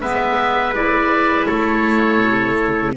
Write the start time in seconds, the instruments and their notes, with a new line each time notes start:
0.00 double bass G#3, clarinet B3, trumpet B4, oboe E5
0.74 clarinet E4, oboe D5
1.45 double bass A3, trumpet A4, oboe C#5